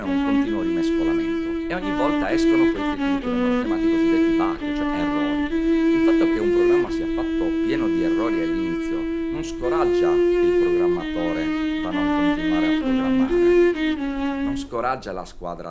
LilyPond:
\new Staff \with { instrumentName = "viola" } { \time 4/4 \tempo 4 = 131 cis'4 e'2. | d'4 e'4 d'8 cis'8 b4 | e'2 d'2 | e'2 f'4 e'4~ |
e'1~ | e'4 f'2. | dis'2 d'4 dis'4 | c'4 f'4 dis'8 cis'4. | }